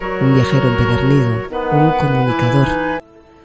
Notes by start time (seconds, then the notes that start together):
0.00 F#3 F#4 A#4 C#5
1.49 D#3 B3 B4 F#5
2.25 E3 E4 G#5
2.59 D#4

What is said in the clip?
un viajero empedernido, un comunicador